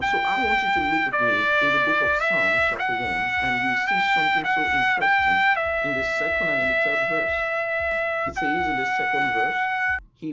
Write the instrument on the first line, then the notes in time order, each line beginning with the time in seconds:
trumpet
0.01 G5
1.12 D5
2.19 E5
2.78 F#5
3.87 G5
4.43 F#5
5.00 G5
5.56 E5
8.35 F#5